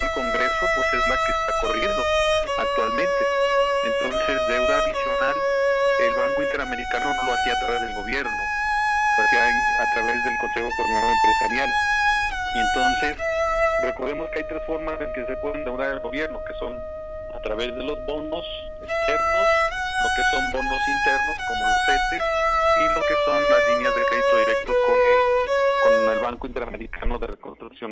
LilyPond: \new Staff \with { instrumentName = "violin" } { \time 4/4 \tempo 4 = 73 e''2 dis''4 cis''4~ | cis''4 dis''4 cis''2 | fis''2 gis''2~ | gis''4 a''4 gis''4 fis''4 |
e''4 dis''2.~ | dis''2. e''4 | fis''4 gis''4 fis''4 e''4 | d''4 cis''4 b'4 cis''4 | }